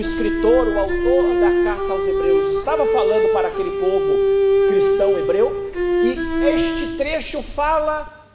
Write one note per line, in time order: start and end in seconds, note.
0.00 0.87 E4
0.87 1.75 F4
1.76 2.64 G4
2.66 3.52 A4
3.52 5.72 G4
5.74 6.16 F4
6.16 7.04 E4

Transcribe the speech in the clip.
escritor, o autor da carta aos Hebreus, estava falando para aquele povo cristão hebreu, e este trecho fala